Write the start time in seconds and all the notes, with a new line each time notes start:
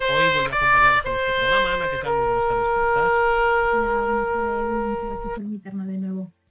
0.00 C5
0.51 D5
1.04 C5
2.05 A#4